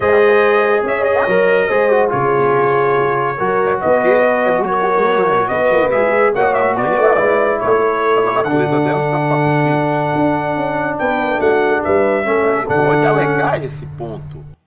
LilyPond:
<<
  \new Staff \with { instrumentName = "trumpet" } { \time 4/4 \tempo 4 = 142 dis''2 e''8 dis''4.~ | dis''4 cis''2.~ | cis''4 dis''2 cis''4~ | cis''4 dis''4 e''4 fis''8 e''8 |
d''2 cis''2 | fis''1~ | fis''2 g''4 fis''4 | e''2 fis''2 | }
  \new Staff \with { instrumentName = "horn" } { \time 4/4 c''2 cis''2 | c''4 gis'2. | ais'4 b'2 ais'4~ | ais'4 b'2 cis''4 |
b'2 a'2~ | a'1~ | a'2 b'4 fis'4 | b'4 a'2. | }
  \new Staff \with { instrumentName = "trombone" } { \time 4/4 gis'2. ais'4 | gis'8 fis'8 f'2. | fis'1~ | fis'2 gis'4 fis'4~ |
fis'4 e'2. | d'1~ | d'1~ | d'4 cis'4 d'4 cis'4 | }
  \new Staff \with { instrumentName = "tuba" } { \time 4/4 gis2 cis'4 fis4 | gis4 cis2. | fis4 b2 fis4~ | fis4 b8 ais8 gis4 ais4 |
b8 a8 gis4 a2 | d1 | d'4 cis'4 b4 a4 | g4 a4 d2 | }
>>